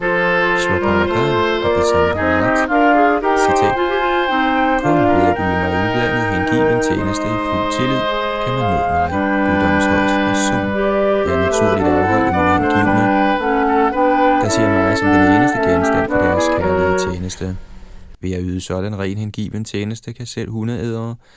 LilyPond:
<<
  \new Staff \with { instrumentName = "flute" } { \time 4/4 \tempo 4 = 112 c''2. d''4 | dis''4 f''4 g''4 gis''4 | g''4 f''4 g''2~ | g''4 dis''2. |
f''4 g''2. | d''4 e''4 fis''2 | g''4 fis''4 g''4 e''4 | fis''4 e''4 d''4 cis''4 | }
  \new Staff \with { instrumentName = "oboe" } { \time 4/4 a'4. ais'8 c''4. ais'8 | gis'8 g'8 f'4 ais'8 c''4.~ | c''4. ais'2~ ais'8~ | ais'4 c''2.~ |
c''4 b'2.~ | b'4 c''8 b'8 a'4 d''8 c''8 | b'4. a'8 b'4 a'4~ | a'4. g'8 fis'8 gis'8 ais'4 | }
  \new Staff \with { instrumentName = "clarinet" } { \time 4/4 f'1 | dis'4 ais'8 gis'8 g'4 f'16 g'16 f'8 | dis'4 f'4 dis'2~ | dis'2. gis'4~ |
gis'4 d'2. | g'2 fis'8 e'8 d'4~ | d'4 cis'4 d'4 e'4 | d'4 cis'4 d'8 e'8 fis'4 | }
  \new Staff \with { instrumentName = "bassoon" } { \time 4/4 f4. g8 a4 ais4 | c'4 d'4 dis'4 f'4 | c'4 d'4 dis'2 | dis4 gis2.~ |
gis4 g2.~ | g4 c'8 a8 d'8 c'8 b8 a8 | g4 a4 b4 cis'4 | d'4 a4 b4 fis4 | }
>>